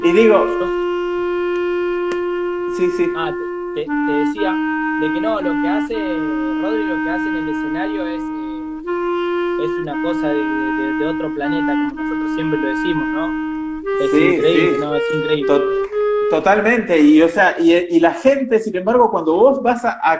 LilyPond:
\new Staff \with { instrumentName = "clarinet" } { \time 4/4 \tempo 4 = 117 f'1~ | f'2.~ f'8 d'8~ | d'8 dis'2 d'4 dis'8~ | dis'1~ |
dis'4~ dis'16 f'2 dis'8.~ | dis'2~ dis'16 d'4 dis'8.~ | dis'2. g'4 | gis'4 ais'4 g'4 gis'4 | }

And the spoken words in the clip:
y digo, Yo- sí, sí, Ah, te- te decía de que no, lo que hace Rodri, lo que hace en el escenario es, eh, es una cosa de, de- de- de otro planeta, como nosotros siempre lo decimos, ¿no? Es Sí, increíble, sí. ¿no? Es increíble. To- totalmente, y o sea, y, y la gente, sin embargo, cuando vos vas a, a